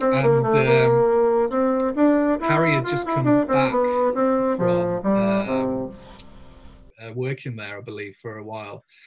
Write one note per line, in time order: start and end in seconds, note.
0.00 0.22 C4
0.22 0.42 A#3
0.42 0.64 A3
0.65 1.50 A#3
1.50 1.93 C4
1.95 2.39 D4
2.40 2.83 E4
2.83 3.05 F4
3.05 3.23 E4
3.23 3.45 D4
3.48 3.70 C4
3.70 4.13 B3
4.14 4.57 C4
4.57 5.01 F3
5.03 5.45 G3
5.45 5.89 C3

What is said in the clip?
and um, Harry had just come back from um, uh, working there, I believe, for a while.